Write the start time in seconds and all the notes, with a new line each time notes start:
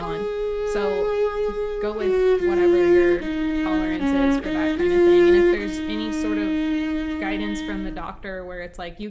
0.00 G#4
2.00 F#4
2.39 F4
3.20 D#4
3.99 C#4
4.44 D#4
4.77 F4
5.58 D#4